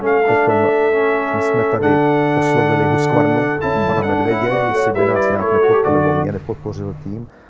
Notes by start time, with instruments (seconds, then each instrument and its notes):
0.00 tuba A3, trombone C#4, horn A4, trumpet F5
0.26 trombone D4
0.49 trumpet E5
0.92 trombone C#4
1.79 tuba D3, trombone D4, trumpet F#5
3.11 tuba D4
3.60 tuba C#4, trombone E4, trumpet A5
4.02 tuba D4, trombone D4, trumpet F#5
4.26 tuba C#4, trombone E4
4.49 tuba B3, trombone F#4, horn D5
4.71 tuba A3, horn C#5
4.94 tuba G3, trombone E4, horn B4, trumpet E5
5.15 trumpet D5
5.38 tuba A3, horn A4, trumpet C#5
5.62 trombone F#4
5.72 trombone G4
5.83 tuba D3, trombone F#4, trumpet D5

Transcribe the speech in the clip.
potom my jsme tady oslovili Huskvarnu, mm-hmm. pana Medvědě, jestli by nás nějak nepodpořil, nebo mě nepodpořil tým,